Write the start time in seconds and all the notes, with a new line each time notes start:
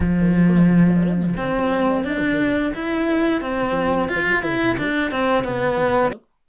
0.00 F3
1.36 C4
2.04 D4
2.74 E4
3.41 C4
4.08 F4
4.43 E4
4.78 D4
5.11 C4
5.44 B3